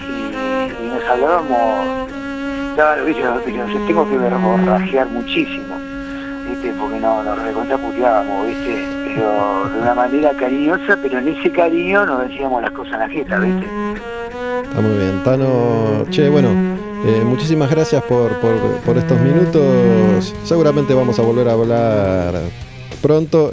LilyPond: \new Staff \with { instrumentName = "cello" } { \time 4/4 \tempo 4 = 86 cis'8 c'8 ais4 c'4 cis'4 | ais4 gis4 fis4 cis'4~ | cis'1~ | cis'1~ |
cis'2. fis8 gis8 | ais8 b8 cis'4 cis4 fis4 | gis4 ais4 b4 e4 | fis4 gis2 cis4 | }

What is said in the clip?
Y, nos hablábamos, estaba, ¿viste? ¿viste? O sea, tengo que verborrajear muchísimo, ¿viste? Porque no, nos recontraputeábamos, ¿viste? Pero de una manera cariñosa, pero en ese cariño nos decíamos las cosas en la jeta, ¿viste? Está muy bien. Tano, che, bueno, eh, muchísimas gracias por, por, por estos minutos. Seguramente vamos a volver a hablar pronto.